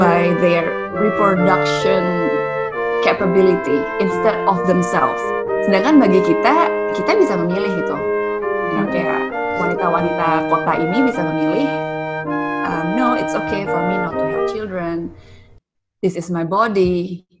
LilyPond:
<<
  \new Staff \with { instrumentName = "trumpet" } { \time 4/4 \tempo 4 = 132 d''2 e''4 f''4 | e''2 d''4 c''4~ | c''2 d''2 | dis''4 c''2.~ |
c''8 ais'4 c''4 d''4 dis''8~ | dis''8 f''4 g''2 f''8~ | f''8 g''2~ g''8 gis''4 | g''2 f''4 dis''4 | }
  \new Staff \with { instrumentName = "horn" } { \time 4/4 b'2 cis''4 d''4 | c''2 ais'4 g'4 | a'2 ais'2~ | ais'4 gis'2.~ |
gis'8 ais'4 gis'2 g'8~ | g'8 ais'2.~ ais'8~ | ais'1~ | ais'2~ ais'8 gis'8 g'4 | }
  \new Staff \with { instrumentName = "trombone" } { \time 4/4 g'2. a'4~ | a'2 f'4 e'4~ | e'4 f'2. | dis'1~ |
dis'2~ dis'8 f'4 dis'8~ | dis'8 d'4 dis'2~ dis'8 | d'8 dis'2~ dis'8 f'4 | dis'2 d'4 dis'8 g'8 | }
  \new Staff \with { instrumentName = "tuba" } { \time 4/4 g2 f8 e8 d4 | a2 ais4 c'4 | a4 f4 ais4. gis8 | g4 gis2.~ |
gis8 g4 gis4 g8 f8 c'8~ | c'8 ais8 gis8 g8 f8 dis4 ais8~ | ais8 dis2~ dis8 d'4 | dis'4 dis4 ais4 c'8 ais8 | }
>>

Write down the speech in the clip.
by their reproduction capability instead of themselves. Sedangkan bagi kita, kita bisa memilih gitu. You know, hmm. kayak wanita-wanita kota ini bisa memilih, um, no, it's okay for me not to have children. This is my body.